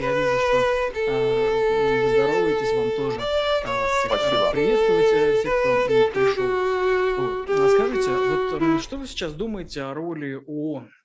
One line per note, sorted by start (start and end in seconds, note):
0.00 0.90 B4
0.94 3.18 A4
3.18 3.63 D5
3.66 4.08 C#5
4.08 4.53 D5
4.55 5.44 A4
5.44 5.88 B4
5.88 6.10 A4
6.14 6.36 G4
6.36 7.46 F#4
7.46 7.91 G4
7.92 8.59 F#4
8.59 8.82 E4